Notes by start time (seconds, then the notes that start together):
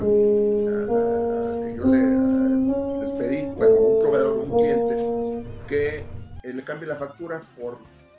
0.00 G#3
0.88 A#3
1.82 C4
2.66 C#4
3.59 A3
4.50 A#3